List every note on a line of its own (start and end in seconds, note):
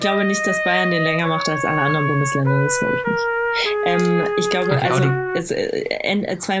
0.00 1.21 D#5
1.22 2.43 C#5
2.45 3.04 B4
3.04 3.64 A#4
3.64 4.83 G#4
4.83 5.44 F#4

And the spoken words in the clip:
glaube nicht, dass Bayern den länger macht als alle anderen Bundesländer. Das glaube ich nicht. Ähm, ich glaube, Okay, also es, äh, en- zwei